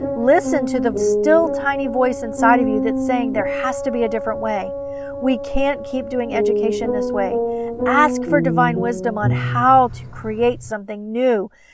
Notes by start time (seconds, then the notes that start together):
0.00 C#4
0.43 C4
0.94 G#3
1.43 C#4
2.37 C4
3.35 C#4
6.32 G#3
6.82 B3
7.30 A#3
7.78 B3
8.26 E3
8.73 F#3
9.22 B2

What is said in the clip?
Listen to the still tiny voice inside of you that's saying there has to be a different way. We can't keep doing education this way. Ask for divine wisdom on how to create something new